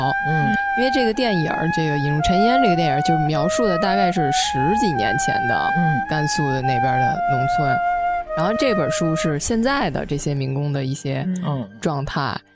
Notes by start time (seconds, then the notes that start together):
0.00 G5
1.13 G#5
2.19 F5
2.73 F#5
3.32 D#5
3.84 F5
4.14 F#5
4.42 G#5
4.94 G5
6.04 G#5
6.62 G5
7.14 F5
8.25 D#5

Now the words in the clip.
嗯，因为这个电影，这个《引入尘烟》这个电影，就是描述的大概是十几年前的，嗯，甘肃的那边的农村。然后这本书是现在的这些民工的一些嗯状态。